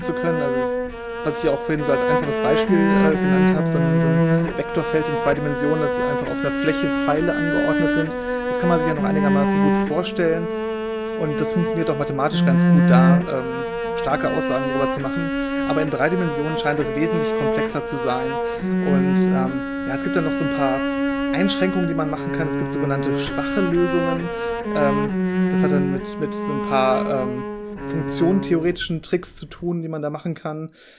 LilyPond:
\new Staff \with { instrumentName = "cello" } { \time 4/4 \tempo 4 = 67 b4 ais4 b8 a8 g8 fis8 | e4 ais4 b4 cis'4 | d'4 b4 g4 a4~ | a4.~ a16 f4 ais4 c'16~ |
c'8. cis'4 ais4 a4 ais16~ | ais8. fis4 cis'2~ cis'16~ | cis'8. cis4~ cis16 cis'8 c'8 ais8 gis8 | fis4 gis2 cis4 | }